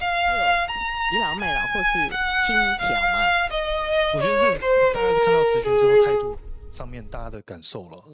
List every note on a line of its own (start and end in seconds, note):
0.00 0.67 F5
0.67 1.38 A#5
1.39 2.10 G#5
2.10 2.79 F#5
2.79 3.49 F5
3.50 4.20 D#5
4.20 4.55 C#5
4.61 4.94 C5
4.94 5.63 A#4
5.63 6.33 G#4